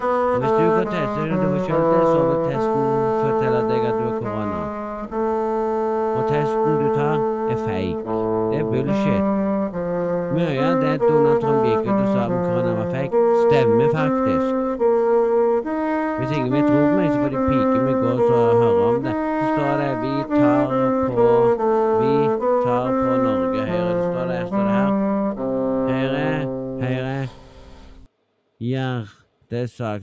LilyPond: \new Staff \with { instrumentName = "bassoon" } { \time 4/4 \tempo 4 = 71 b8 a8 gis8 fis8 e4 a4~ | a4 gis4 a2~ | a4. a,4 g4 f8~ | f8 c'8 ais8 a8 g8 f4 ais8~ |
ais8 c'4 ais4 dis'4 d'8~ | d'8 c'4 ais4 dis'4. | d'8 c'8 ais8 a4 b8 c'4 | f4 g4 c2 | }